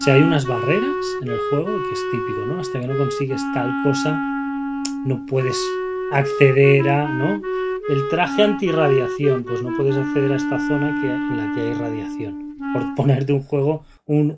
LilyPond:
\new Staff \with { instrumentName = "clarinet" } { \time 4/4 \tempo 4 = 148 cis'4 fis'2 gis'4 | fis'2. gis'4 | cis'1~ | cis'4~ cis'16 fis'2 gis'8.~ |
gis'16 fis'8 e'8 dis'4 fis'4 gis'8.~ | gis'16 cis'4 fis'4. g'8 fis'8 e'16~ | e'16 d'2.~ d'8.~ | d'2. cis'4 | }